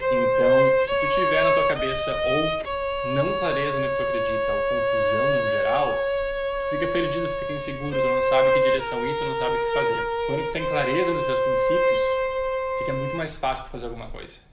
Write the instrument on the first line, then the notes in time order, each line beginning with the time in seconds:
violin
0.00 C5
0.87 C#5
1.75 D#5
2.64 C#5
7.91 C5
8.78 A#4
10.57 C5